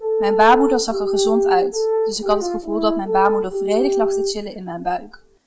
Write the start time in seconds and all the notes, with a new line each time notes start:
0.00 A4
0.89 G4
1.72 A4
2.21 G4
2.40 F4
2.63 E4
3.05 A4
3.50 G4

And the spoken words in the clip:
Mijn baarmoeder zag er gezond uit, dus ik had het gevoel dat mijn baarmoeder vredig lag te chillen in mijn buik.